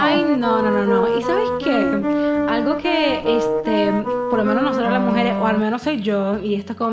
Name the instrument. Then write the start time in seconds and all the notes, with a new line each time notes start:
bassoon
0.00 D4
0.41 B3
0.85 A#3
1.21 B3
1.60 C#4
2.01 D4
2.82 D#4
3.22 D#3
3.64 D#4
4.03 B3
4.42 C4
4.83 G3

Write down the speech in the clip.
Ay, no, no, no, no. Y sabes qué? Algo que, este, por lo menos nosotros las mujeres, o al menos soy yo, y esto es como